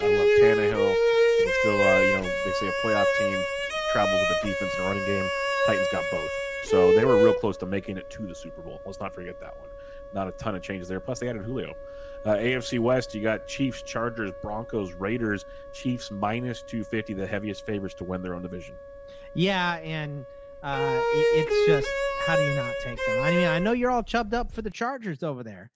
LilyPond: \new Staff \with { instrumentName = "violin" } { \time 4/4 \tempo 4 = 81 gis'4 ais'4 c''4 cis''4~ | cis''4 dis''4 cis''2~ | cis''4 a'8 b'8 cis''2~ | cis''1~ |
cis''1~ | cis''1~ | cis''1 | ais'4 gis'8 cis''4. c''4 | }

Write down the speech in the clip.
I love Tannehill. You can still, uh, you know, they say a playoff team travels with a defense and a running game. Titans got both. So they were real close to making it to the Super Bowl. Let's not forget that one. Not a ton of changes there. Plus, they added Julio. Uh, AFC West, you got Chiefs, Chargers, Broncos, Raiders. Chiefs minus 250, the heaviest favorites to win their own division. Yeah. And uh, it, it's just how do you not take them? I mean, I know you're all chubbed up for the Chargers over there.